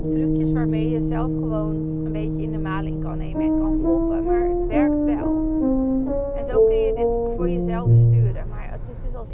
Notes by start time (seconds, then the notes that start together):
0.00 D#3
3.34 D#4
3.83 E4
4.25 F4
4.72 D4
5.20 D#4
5.60 C4
6.06 C#4
6.52 A3
6.95 A#3
7.38 F3
7.85 A#2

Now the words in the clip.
trucjes waarmee je zelf gewoon een beetje in de maling kan nemen en kan foppen, maar het werkt wel. En zo kun je dit voor jezelf sturen. Maar het is dus als